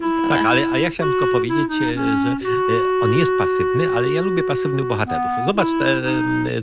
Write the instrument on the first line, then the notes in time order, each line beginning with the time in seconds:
clarinet
0.00 E4
0.99 F#4
1.46 E4
1.67 D#4
1.92 C#4
2.40 F#4
5.04 B3
5.55 E4
6.01 D#4